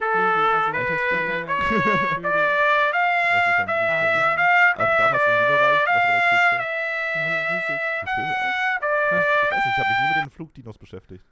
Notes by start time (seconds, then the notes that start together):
0.00 A4
0.73 B4
1.47 C#5
2.23 D5
2.93 F5
3.67 E5
4.37 F5
4.78 E5
5.13 D5
5.86 F5
6.58 E5
8.06 F#5
8.81 D5
9.51 G5